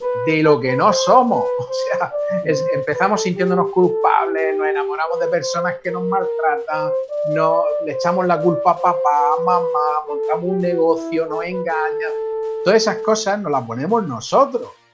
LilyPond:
\new Staff \with { instrumentName = "horn" } { \time 4/4 \tempo 4 = 144 b'4 a'8 b'8 c''4 b'4 | c''4 d''4 c''4 b'8 a'8 | g'4 a'4 g'2 | b'4 c''4 ais'2 |
c''4 d''2 c''4 | d''4 c''4 b'2 | a'4 g'8 fis'8 e'4 a'8 b'8 | a'1 | }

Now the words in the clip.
de lo que no somos. O sea, empezamos sintiéndonos culpables, nos enamoramos de personas que nos maltratan, no, le echamos la culpa a papá, a mamá, montamos un negocio, nos engañan. Todas esas cosas nos las ponemos nosotros.